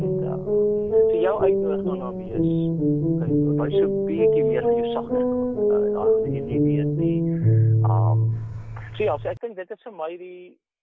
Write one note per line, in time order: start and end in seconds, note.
0.00 0.45 F#3
0.45 0.90 G#3
0.90 1.36 A3
1.39 1.84 G3
1.84 2.30 F#3
2.34 2.77 E3
2.77 3.01 D3
3.01 3.24 E3
3.26 3.71 D3
3.71 4.17 G3
4.17 4.61 A3
4.61 5.08 A#3
5.10 5.55 B3
5.55 6.01 G#3
6.01 6.25 A3
6.25 6.48 C#3
6.51 6.96 D3
6.96 7.41 E3
7.41 8.34 A2